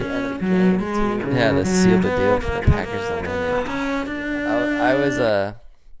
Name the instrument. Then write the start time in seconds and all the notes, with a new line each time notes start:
cello
0.00 C#4
0.40 F#3
0.79 G#3
1.23 C#3
1.63 F#3
2.02 B3
2.41 A#3
2.65 G#3
2.83 A#3
3.25 B3
3.66 C#4
4.06 D4